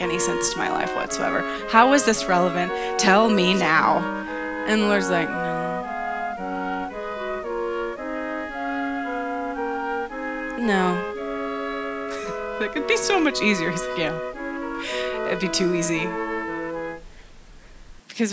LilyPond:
<<
  \new Staff \with { instrumentName = "flute" } { \time 4/4 \tempo 4 = 113 cis''4 fis''4 e''4 dis''4 | e''4 fis''4 dis''4 cis''4 | b'4 cis''4 dis''4 f''4 | fis''4 dis''4 cis''4 dis''4 |
f''2 g''4 gis''4~ | gis''4 e''2.~ | e''4 dis''2 cis''4 | dis''4 e''8 dis''8 cis''4 b'4 | }
  \new Staff \with { instrumentName = "oboe" } { \time 4/4 ais'4. c''8 cis''4 c''4 | cis''2 b'4 ais'4 | gis'4 fis'2 gis'4 | ais'4 b'4 ais'4 gis'4~ |
gis'2 ais'4 gis'4 | c''4 cis''2 b'4 | cis''4 b'2 gis'8 ais'8 | b'2 a'4. gis'8 | }
  \new Staff \with { instrumentName = "clarinet" } { \time 4/4 f'4 fis'4 gis'2~ | gis'4 fis'2 dis'4~ | dis'4 cis'4 b2 | cis'4 gis'8 fis'8 f'4 dis'4 |
cis'2. dis'4 | gis'1 | fis'2. e'4 | fis'4 e'2. | }
  \new Staff \with { instrumentName = "bassoon" } { \time 4/4 ais4 dis'4 cis'4 gis4 | cis'4 ais4 b4 g4 | gis4 ais4 b4 gis4 | fis4 gis4 ais4 c'4 |
cis'4 b4 ais4 c'4 | gis4 cis'2 gis4 | ais4 b2 cis'4 | b8 a8 gis4 a4 e4 | }
>>